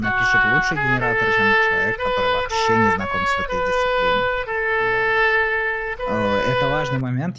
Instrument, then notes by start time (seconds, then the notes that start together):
oboe
0.02 F#4
0.75 G#4
1.00 A4
1.98 B4
2.50 A4
2.99 C#5
3.48 B4
4.46 A4
5.98 B4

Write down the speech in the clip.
напишет лучший генератор, чем человек, который вообще не знаком с этой дисциплиной. Да. Э, это важный момент.